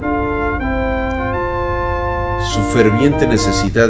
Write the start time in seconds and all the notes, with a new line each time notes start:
0.00 D4 F4 A4 F5
0.59 C4 E4 C5 G5
1.18 F4
1.32 F4 A5
2.50 D4 A#4 F5
3.10 D#4 G5
3.36 D4 F4 F5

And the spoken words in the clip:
su ferviente necesidad